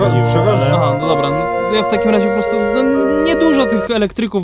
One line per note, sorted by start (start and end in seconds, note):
0.00 0.99 A#2
0.00 0.48 D4
0.00 0.50 A#4
0.00 2.93 F5
0.51 1.00 D#4
0.51 1.00 C5
1.00 2.43 A#3
1.00 1.95 F4
1.00 1.48 C#5
1.51 1.73 C5
1.73 3.87 C#5
1.95 3.87 A#4
2.43 2.91 G#3
2.92 3.87 G3
2.92 3.87 D#5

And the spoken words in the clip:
pomyliło, przeważnie- ale... Aha, no dobra, no to ja w takim razie po prostu no, niedużo tych elektryków